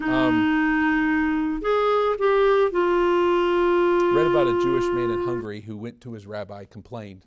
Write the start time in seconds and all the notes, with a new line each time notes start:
0.00 D#4
1.61 G#4
2.18 G4
2.71 F4